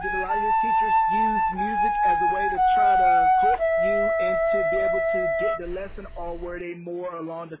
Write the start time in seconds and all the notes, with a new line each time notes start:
0.00 G#5
0.27 A5
1.55 G#5
2.55 F#5
3.57 E5